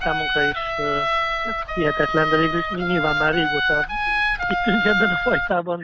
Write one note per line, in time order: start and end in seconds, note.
0.00 0.54 F#5
0.54 1.64 E5
1.67 2.77 D#5
2.78 3.31 F5
3.31 3.86 F#5
3.89 4.38 G#5
4.38 5.48 F5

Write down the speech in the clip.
számunkra is hát, hihetetlen, de végül is mi nyilván már régóta hittünk ebben a fajtában,